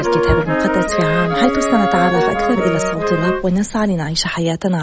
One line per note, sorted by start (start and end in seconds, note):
0.00 0.46 A#3
0.00 0.42 F4
0.00 0.45 A#4
0.00 0.44 C#5
0.45 0.86 C4
0.45 0.87 D#4
0.45 0.66 G#4
0.45 1.29 D#5
0.66 0.87 A#4
0.86 1.28 G#3
0.86 2.13 G#4
0.86 1.29 C5
1.29 1.90 C#4
1.29 2.96 C#5
1.29 1.50 F5
1.52 1.72 D#5
1.72 2.10 F5
1.90 2.11 C4
2.10 2.33 A#3
2.10 2.34 F#4
2.10 2.31 F#5
2.32 2.53 G#3
2.32 2.55 G#4
2.32 2.53 F5
2.53 2.95 F#3
2.53 2.97 A#4
2.53 3.40 D#5
2.96 3.37 G#3
2.96 3.18 G#4
2.96 3.42 C5
3.20 3.41 F#4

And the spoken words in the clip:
الكتاب المقدس في عام. حيث سنتعرف أكثر إلى صوت الرب ونسعى لنعيش حياتنا